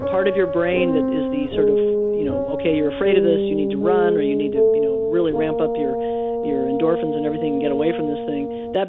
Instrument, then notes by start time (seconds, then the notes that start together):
tuba
0.00 C#4
0.75 C4
1.52 G#3
2.28 C#4
3.04 G3
3.79 G#3
4.54 A3
5.33 A#3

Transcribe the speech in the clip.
part of your brain that is the sort of you know okay, you're afraid of this, you need to run, or you need to you know really ramp up your your endorphins and everything and get away from this thing, that